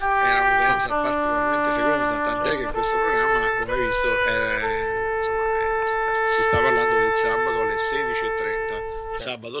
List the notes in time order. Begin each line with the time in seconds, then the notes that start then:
0.00 G4
0.88 D4
2.73 A4
3.68 B4
4.61 A4